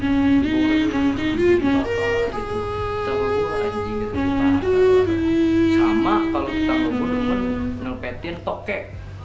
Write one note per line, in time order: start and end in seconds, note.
0.00 0.44 C#4
0.44 0.90 D#4
0.92 1.15 C#4
1.17 1.37 D#4
1.37 1.60 F4
1.60 1.84 C#4
1.84 2.31 A#4
2.31 4.13 G#4
4.13 4.60 C#4
4.62 5.06 F#4
5.06 6.44 E4
6.47 6.90 D#4
6.90 7.82 B3